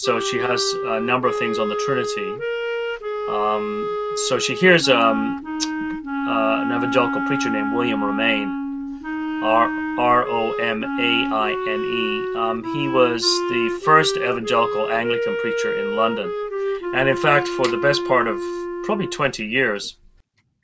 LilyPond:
\new Staff \with { instrumentName = "clarinet" } { \time 4/4 \tempo 4 = 100 g'2 gis'2 | ais'4 gis'2. | cis'4 dis'4 cis'2~ | cis'2. dis'4~ |
dis'4 gis'4 cis'4 fis'4~ | fis'4 e'4 f'4 g'4 | gis'4 ais'2 gis'8 g'8 | f'1 | }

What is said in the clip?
So she has a number of things on the Trinity. Um, so she hears um, uh, an evangelical preacher named William Romaine, R R O M A I N E. Um, he was the first evangelical Anglican preacher in London, and in fact, for the best part of probably twenty years,